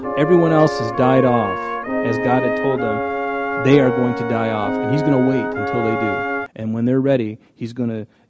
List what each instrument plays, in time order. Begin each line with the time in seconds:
0.00 tuba C#4, trombone F4, horn G#4, trumpet D5
0.92 tuba A#3, horn A#4, trumpet C#5
1.83 tuba C4, trombone D#4, horn G#4, trumpet D#5
2.77 trombone C#4, tuba C#4, trumpet F5
3.70 tuba A#3, horn A#4, trumpet F#5
4.61 tuba C4, trombone D#4, horn G#4
5.54 tuba C#4, trombone C#4, trumpet F5